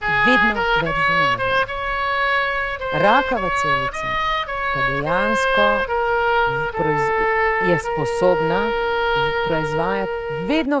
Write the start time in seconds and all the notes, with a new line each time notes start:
0.01 G#4
0.55 A#4
0.85 C#5
1.38 C5
1.67 C#5
2.79 C5
3.35 C#5
3.92 D#5
4.46 C#5
5.05 C5
5.88 A#4
6.73 A4
7.83 A#4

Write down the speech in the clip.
vedno več denarja. Rakava celica pa dejansko je sposobna proizvajati vedno